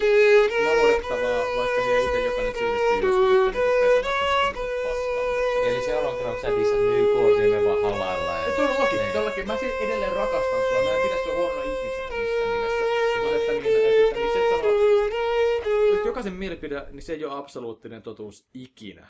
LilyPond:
\new Staff \with { instrumentName = "violin" } { \time 4/4 \tempo 4 = 119 gis'4 ais'4 b'2~ | b'4 ais'4 fis'4 b'4 | cis''4 b'2.~ | b'8. gis'2. cis''16~ |
cis''2~ cis''8. c''4~ c''16~ | c''1 | ais'2. a'4 | ais'4 gis'4 ais'4 gis'4 | }